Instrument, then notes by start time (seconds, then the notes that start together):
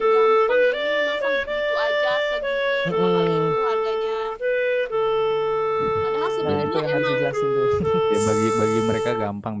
clarinet
0.00 A4
0.49 B4
0.72 D5
1.21 C#5
1.46 D5
2.42 C#5
2.90 A4
4.39 B4
4.89 A4
6.84 B4
7.32 G#4
7.81 A4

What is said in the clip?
gampang ini masa gitu aja segini sama kali itu harganya. Padahal nah itu sebenarnya harus emang dijelasin tuh Ya bagi bagi mereka gampang,